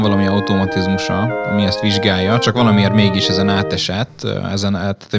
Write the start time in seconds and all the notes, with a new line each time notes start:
0.00 D4 F4 A#4 G#5
0.64 D#4 G5
1.26 G#3 C5 F5
1.59 G5
1.74 G#5
1.89 A#3 A#4 G5
2.23 C4
2.52 A#2 D4 G#4 F5
2.84 G4 D#5
3.17 D#3 A#3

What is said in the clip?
valami automatizmusa, ami ezt vizsgálja, csak valamiért mégis ezen átesett, ezen, tehát